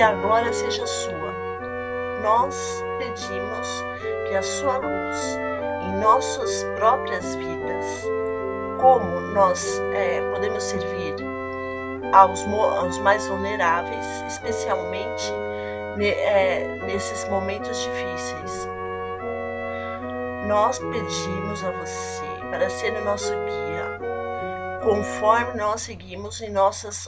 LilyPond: <<
  \new Staff \with { instrumentName = "trumpet" } { \time 4/4 \tempo 4 = 75 fis''4 cis''4 d''4 cis''4 | d''4 e''4 f''8 e''8 g''4 | d''4 e''2 d''4~ | d''2 e''4 g''4 |
a''4 g''4 fis''2 | e''2 dis''4 cis''4 | e''4 dis''4 cis''2 | dis''4 f''4 fis''4 dis''4 | }
  \new Staff \with { instrumentName = "horn" } { \time 4/4 ais'8 b'8 cis''8 ais'8 b'4 ais'4 | b'4 cis''4 d''4. c''8 | b'8 a'8 g'4 a'2 | g'1~ |
g'2 c''2 | gis'4 cis''4 b'4 ais'4 | cis''4 b'2 ais'4 | b'2 cis''4. b'8 | }
  \new Staff \with { instrumentName = "trombone" } { \time 4/4 cis'4 fis'2.~ | fis'4 g'4 a'4 d'4 | g'8 f'8 e'8 d'8 c'2 | b2 c'4 d'4 |
c'4 d'4 dis'2 | e'4 fis'2.~ | fis'2 gis'4 fis'4~ | fis'4 gis'4 fis'2 | }
  \new Staff \with { instrumentName = "tuba" } { \time 4/4 fis8 gis8 ais8 fis8 b4 fis4 | b4 a8 g8 d'8 c'8 b8 a8 | g4 c'8 b8 a8 g8 f4 | g2 c'4 b4 |
c'4 b4 a4 gis4 | cis'8 b8 ais4 b4 fis4 | ais4 b4 e4 fis4 | b8 ais8 gis4 ais8 fis8 b4 | }
>>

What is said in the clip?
a glória seja sua. Nós pedimos que a sua luz em nossas próprias vidas, como nós é, podemos servir aos, aos, mais vulneráveis, especialmente ne, é, nesses momentos difíceis. Nós pedimos a você para ser o nosso guia, conforme nós seguimos em nossas